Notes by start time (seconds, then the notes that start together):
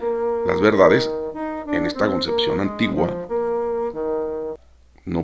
0.00 A#3
0.68 D#3
1.33 D#4
1.65 D4
1.94 C4
2.26 A#3
2.61 G#3
2.94 F3
3.28 A#3
3.92 D#3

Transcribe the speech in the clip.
las verdades en esta concepción antigua no